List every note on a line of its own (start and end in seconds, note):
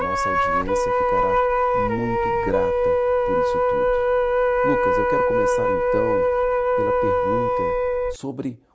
0.00 0.62 C#5
0.66 1.89 B4
1.89 2.51 A#4
2.51 8.13 B4